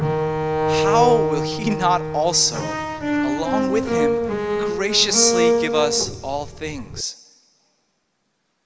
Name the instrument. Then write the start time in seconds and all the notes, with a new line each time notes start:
double bass
0.00 D#3
2.59 D#4
3.01 D4
3.42 C4
3.86 A#3
4.28 G#3
5.14 A#3